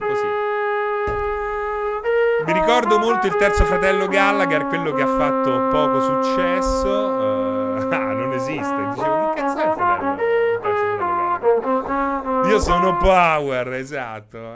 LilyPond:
\new Staff \with { instrumentName = "trombone" } { \time 4/4 \tempo 4 = 147 gis'1~ | gis'4 ais'4 dis'4 f'8 fis'8 | gis'2 cis'2 | c'1~ |
c'1~ | c'4 cis'4 dis'4 cis'8 dis'8 | f'8 cis'8 ais'4 gis'4 f'4 | ais8 c'8 cis'4 c'4 f'4 | }